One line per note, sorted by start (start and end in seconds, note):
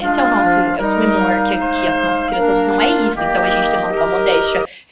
0.00 0.40 G#3
0.00 0.78 D4
0.00 0.78 F4
0.00 0.78 F5
0.43 0.79 F3
0.78 1.57 G3
0.78 2.34 D#4
0.78 1.56 A#4
0.78 1.19 D#5
1.19 3.13 F5
1.57 2.35 G#3
1.57 2.31 C5
2.31 3.15 A#3
2.31 2.70 A#4
2.37 3.13 D4
2.76 3.15 F4
3.13 4.65 D#3
3.13 3.90 A#3
3.13 3.93 G4
3.13 4.65 D#5
3.90 4.65 G4
3.90 4.65 A#4